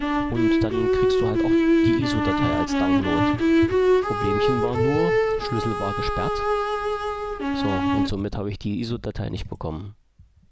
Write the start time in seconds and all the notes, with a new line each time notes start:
0.00 D4
0.36 E4
0.70 F#4
1.34 E4
2.01 D4
2.68 C#4
3.03 D4
3.39 E4
3.69 F#4
4.02 G#4
4.74 A4
5.39 G#4
7.40 C#4